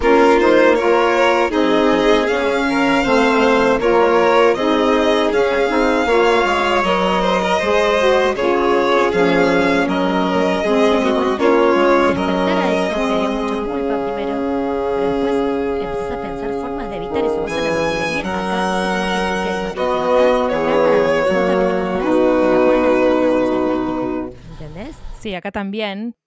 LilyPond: <<
  \new Staff \with { instrumentName = "violin" } { \time 4/4 \tempo 4 = 79 ais'8 c''8 cis''4 dis''4 f''4~ | f''4 cis''4 dis''4 f''4~ | f''4 dis''2 cis''4 | f''4 dis''2 cis''4 |
dis''2 f''2~ | f''2. gis''4 | fis''2 dis''4 cis''4~ | cis''4 b'2. | }
  \new Staff \with { instrumentName = "violin" } { \time 4/4 f'4 ais'4 gis'4. ais'8 | c''4 ais'4 gis'2 | cis''4. c''16 ais'16 c''4 gis'4~ | gis'4 ais'4 gis'8 fis'8 f'4 |
ais'4 gis'2.~ | gis'1 | ais'2 fis'4 gis'4 | fis'1 | }
  \new Staff \with { instrumentName = "saxophone" } { \time 4/4 cis'8 dis'8 f'4 dis'4 cis'4 | c'4 f'4 dis'4 cis'8 dis'8 | f'4 ais'4 gis'8 fis'8 f'4 | cis'2 c'4 cis'4~ |
cis'4 c'4 cis'2~ | cis'1~ | cis'2 b2 | ais4 dis'2. | }
  \new Staff \with { instrumentName = "bassoon" } { \time 4/4 ais2 c'4 cis'4 | a4 ais4 c'4 cis'8 c'8 | ais8 gis8 fis4 gis4 cis4 | f4 fis4 gis4 ais8 gis8 |
fis4 gis4 cis2~ | cis2~ cis8 dis8 e4 | fis2 b4 e4 | fis4 b,2. | }
>>